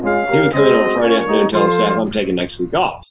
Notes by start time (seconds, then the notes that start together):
0.00 G#3 C#4 F4 F5
0.26 A#3 G4
0.51 G#3 C4 G#4 D#5
0.77 F#4
0.99 A#3 C#4 F4 C#5
1.27 D#4 G4
1.52 F3 F4 A4 C5